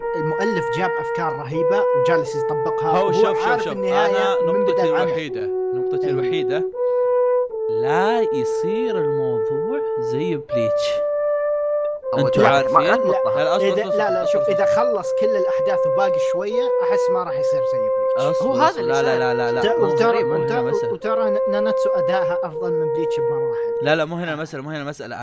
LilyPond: \new Staff \with { instrumentName = "horn" } { \time 4/4 \tempo 4 = 80 ais'2 b'4 a'4~ | a'4 b'2 fis'4~ | fis'4 b'4 a'2~ | a'2 d''2 |
c''2~ c''8 d''16 e''16 d''4 | c''2 b'4 c''4~ | c''4 ais'2. | c''2 ais'2 | }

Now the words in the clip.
المؤلف جاب أفكار رهيبة وجالس يطبقها هو وهو شوف شوف عارف شوف النهاية أنا نقطتي الوحيدة نقطتي إيه. الوحيدة لا يصير الموضوع زي Bleach لا، عارفين؟ لا لا، تبطها. لا لا أصبر إذا لا لا أصبر، شوف أصبر، إذا أصبر. خلص كل الأحداث وباقي شوية أحس ما راح يصير زي Bleach هو هذا أصبر. اللي لا لا. لا لا لا وترى وترى, ناناتسو ادائها أفضل من Bleach بمراحل لا لا مو هنا المسألة مو هنا المسألة